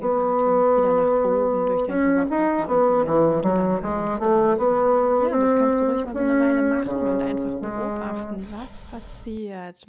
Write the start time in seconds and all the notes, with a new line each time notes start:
0.00 B3
1.87 C#4
2.30 D#4
2.67 B3
3.06 E3
3.42 F#3
3.81 G#3
4.19 A3
4.57 B3
5.30 C4
6.13 C#4
6.85 C#3
7.61 G#3